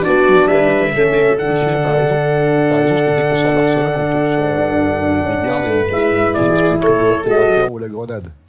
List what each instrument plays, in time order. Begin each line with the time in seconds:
0.00 tuba B3, horn D4, viola F#4, trumpet D5
0.47 tuba G3, viola B4, trumpet E5
0.94 tuba A3, horn C#4, viola A4
1.38 tuba D3, horn D4, trumpet F#5
4.55 tuba D4
5.23 tuba C#4
5.45 tuba B3, viola B4
5.66 tuba A3
5.89 tuba G#3, horn E4, trumpet E5
6.33 tuba E3, viola G#4, trumpet D5
6.80 tuba A3, viola A4, trumpet C#5
7.24 tuba G#3, horn F#4, trumpet D#5
7.46 tuba F#3